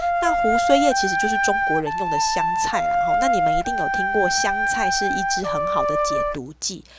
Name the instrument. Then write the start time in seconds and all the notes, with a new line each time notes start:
flute
0.00 F5
0.90 G5
1.84 A5
2.72 F5
3.63 G5
5.43 D5